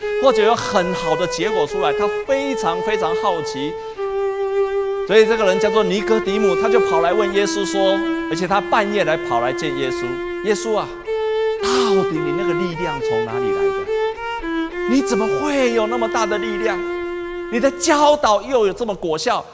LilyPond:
\new Staff \with { instrumentName = "violin" } { \time 4/4 \tempo 4 = 106 gis'8 a'8 b'4. a'8 gis'4 | a'2. g'4~ | g'4 a'4. f'8 g'4~ | g'8 f'8 e'2 f'4~ |
f'2.~ f'8 a'8~ | a'8 g'4 f'4 ais'8 a'8 g'8~ | g'8 a'8 ais'8 e'8 f'8 g'4 f'8~ | f'1 | }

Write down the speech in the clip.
或者有很好的结果出来，他非常非常好奇。所以这个人叫做尼哥底母，他就跑来问耶稣说。而且他半夜来跑来见耶稣，耶稣啊，到底你那个力量从哪里来的？你怎么会有那么大的力量？你的教导又有这么果效？